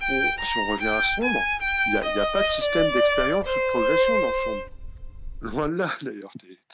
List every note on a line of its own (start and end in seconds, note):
0.00 0.37 G5
0.37 0.78 A#5
0.79 1.20 G5
1.22 1.60 G#5
1.60 2.01 G5
2.02 2.61 D#5
2.61 3.42 D5
3.45 4.67 C5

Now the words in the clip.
si on revient à Sombre, il n'y a, pas de système d'expérience ou de progression dans Sombre. Loin de là, d'ailleurs.